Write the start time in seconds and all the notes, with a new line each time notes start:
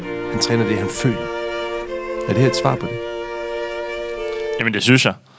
0.00 A#2 D4 F4 A#4
0.94 A#3 F4 A#4 D5
1.85 A3 C5
2.78 A#3 A#4 D5
4.16 A4